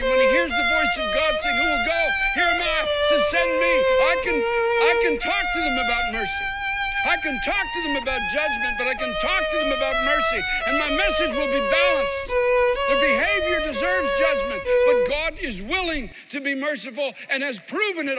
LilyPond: \new Staff \with { instrumentName = "violin" } { \time 4/4 \tempo 4 = 127 c''4 f''4 dis''4 f''4 | g''4 f''8 dis''8 d''4 c''4~ | c''4 ais'2 f''4~ | f''4 g''2. |
ais''4 gis''2 dis''4~ | dis''4 e''4 fis''8 e''8 dis''4 | cis''2 b'4 cis''4 | dis''4 cis''2 b'4 | }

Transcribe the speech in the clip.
And when he hears the voice of God saying, Who will go? Here am I, says, Send me. I can, I can talk to them about mercy. I can talk to them about judgment, but I can talk to them about mercy. And my message will be balanced. Their behavior deserves judgment, but God is willing to be merciful and has proven it